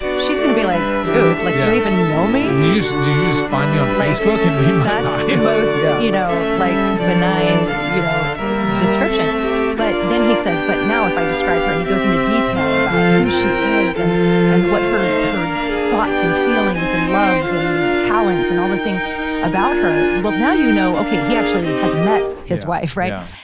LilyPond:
<<
  \new Staff \with { instrumentName = "violin" } { \time 4/4 \tempo 4 = 86 d''4 e''2. | fis''4 e''2 d''4~ | d''4 e''4 d''4 f''4 | e''2 d''4 g''4 |
f''4 e''4 f''4 g''4 | f''2. g''4 | gis''8 g''8 f''4 g''2 | gis''4 g''4 f''4 dis''4 | }
  \new Staff \with { instrumentName = "violin" } { \time 4/4 fis'4 b'8 g'8 a'4. g'8 | fis'4 b'4 a'8 g'8 fis'4~ | fis'4 a'2. | ais'4 a'8 g'8 f'4 g'4~ |
g'2 c''8 a'8 ais'4 | a'4 c''4 ais'8 gis'8 g'4 | c''4. ais'2~ ais'8~ | ais'2~ ais'8 gis'8 g'4 | }
  \new Staff \with { instrumentName = "viola" } { \time 4/4 d'2. cis'4 | d'2 cis'4 a4~ | a4 cis'4 d'2 | ais4 c'4 d'2~ |
d'4 c'4. f'4 e'8 | f'4. dis'8 d'2 | dis'4 f'2 dis'4 | f'4 dis'4 d'4 dis'8 g'8 | }
  \new Staff \with { instrumentName = "cello" } { \time 4/4 b8 a8 g8 e8 a4 a,4 | d4 g4 a4 d4~ | d4 a8 g8 f8 e8 d4 | g4 a4 ais4 b4~ |
b4 c'4 a8 f8 c'4 | f4 a4 ais4 b4 | c'4 d'4 dis'2 | d'4 dis'4 ais4 c'8 ais8 | }
>>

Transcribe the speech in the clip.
she's gonna be like dude like do you even know me Did you just did you just find me on Like, Facebook and read my that's bio? the most Yeah. you know like benign you know description but then he says but now if i describe her and he goes into detail Mm-hmm. about who she is and and what her her thoughts and feelings and loves and the talents and all the things about her well now you know okay he actually has met his Yeah, wife right yeah.